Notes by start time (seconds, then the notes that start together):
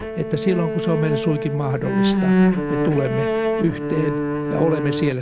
0.00 A3
1.83 G3
2.18 F#3
2.55 D3
2.93 A3
3.68 D3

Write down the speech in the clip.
että silloin kun se on meille suinkin mahdollista, me tulemme yhteen ja olemme siellä.